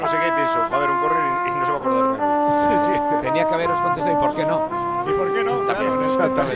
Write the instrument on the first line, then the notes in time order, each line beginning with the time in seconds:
trombone
0.03 E4
0.71 F4
1.82 C4
2.18 D4
3.24 D#4
3.63 F4
3.98 D4
4.34 D#4
4.70 F4
5.05 G4
5.77 C4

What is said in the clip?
no sé qué pienso, va a haber un córner y, y no se va a acordar nadie. Tenía que haberos contestado y por qué no. ¿Y por qué no? También, claro, en el 30 has exactamente.